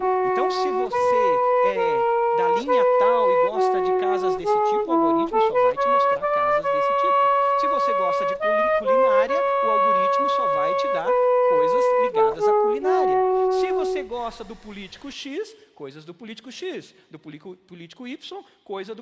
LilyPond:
\new Staff \with { instrumentName = "saxophone" } { \time 4/4 \tempo 4 = 136 fis'2 b'2 | ais'2 b'2 | fis'2 gis'4 e'4 | a'8 b'8 cis''4 d''4 cis''4~ |
cis''2. dis''4 | c''4 cis''2.~ | cis''4 b'2~ b'8 a'8 | gis'4 fis'2. | }